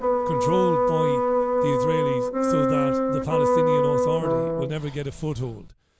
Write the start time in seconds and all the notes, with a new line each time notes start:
0.00 B3
2.31 C4
3.28 B3
4.20 E3